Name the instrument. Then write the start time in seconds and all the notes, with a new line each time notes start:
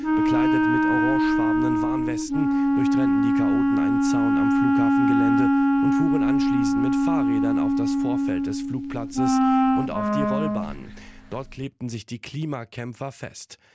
clarinet
0.00 D#4
2.26 C#4
9.13 C4
9.88 G#3